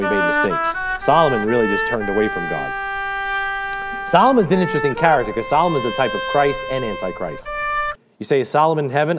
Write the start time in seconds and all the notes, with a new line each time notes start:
0.01 D4
0.48 E4
0.73 F#4
1.01 G4
1.46 A4
1.99 G4
4.49 A4
4.95 A#4
5.18 C5
7.44 D5